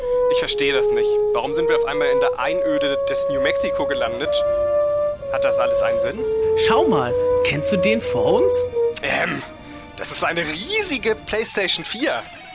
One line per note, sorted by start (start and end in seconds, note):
0.00 0.47 B4
0.47 1.41 G#4
1.44 1.90 A#4
1.90 2.37 B4
2.39 4.24 C#5
4.24 5.17 D5
5.19 6.13 C#5
6.15 7.06 A4
7.06 7.53 B4
7.53 8.00 C#5
8.01 8.71 B4
8.72 8.96 A#4